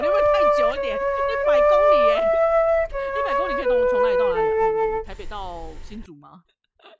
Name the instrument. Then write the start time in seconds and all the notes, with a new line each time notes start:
flute
0.00 D5
0.75 C#5
1.44 D5
2.14 E5
2.91 C#5
3.62 B4
4.33 A4